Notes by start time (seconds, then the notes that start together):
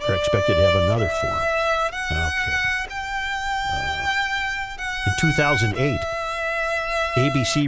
0.00 D5
0.98 E5
1.91 F#5
2.89 G5
4.77 F#5
5.75 E5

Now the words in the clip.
are expected to have another forum. Okay. Uh, in 2008, ABC